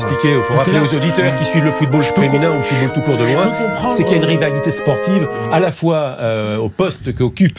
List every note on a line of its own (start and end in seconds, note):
0.00 0.95 A#3
0.00 0.94 F4
0.00 1.41 A#4
0.00 0.94 D5
0.95 1.90 C4
0.95 1.90 D#4
0.95 1.90 D#5
1.41 1.89 A4
1.90 2.38 A#3
1.90 2.86 D4
1.90 3.81 A#4
1.90 2.85 F5
2.38 2.86 G#3
2.85 3.82 D#3
2.85 4.76 D#4
2.85 3.32 F#5
3.33 3.80 F5
3.81 5.70 G#3
3.81 4.26 B4
3.81 5.70 D#5
4.26 4.74 C#5
4.76 5.23 G#4
4.76 5.25 C5
5.23 5.70 F#4
5.23 5.70 A#4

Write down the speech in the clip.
expliquer, il faut rappeler là- aux auditeurs qui suivent le football féminin ou le football tout court de loin, c'est qu'il y a une euh, rivalité sportive à la fois euh, au poste qu'occupent